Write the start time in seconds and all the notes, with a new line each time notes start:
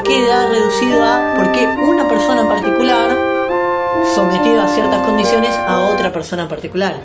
0.00 G3 G4 A#4 A#5
0.87 D4 D#5 A5
1.31 C4
1.74 D4 F4 D5 A#5
2.61 E4 G4 C5 G5
3.48 F4 A5
3.94 E4
4.36 D4 D5
4.80 C4
5.20 A#3 G5
5.68 B3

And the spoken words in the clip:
queda reducido a por qué una persona particular sometido a ciertas condiciones a otra persona en particular.